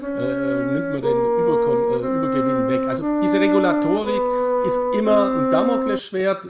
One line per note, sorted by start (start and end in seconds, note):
0.00 1.00 C#4
1.01 2.00 A#3
2.00 3.00 C4
3.00 4.00 D4
4.03 5.02 B3
5.02 5.99 C4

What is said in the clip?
äh, äh, nimmt mir den Überkon äh, Übergewinn weg. Also diese Regulatorik ist immer ein Damoklesschwert.